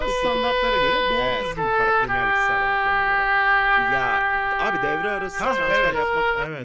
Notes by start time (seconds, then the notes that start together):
0.00 B4
1.56 A4
2.07 G4
5.44 C5
5.94 A#4